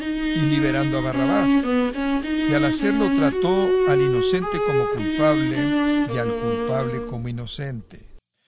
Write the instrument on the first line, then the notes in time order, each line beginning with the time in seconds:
viola
0.00 D#4
1.12 C#4
1.63 B3
1.94 C#4
2.23 D#4
2.78 C#4
3.32 F#4
4.41 G#4
4.98 D#4
5.54 D4
6.08 A#3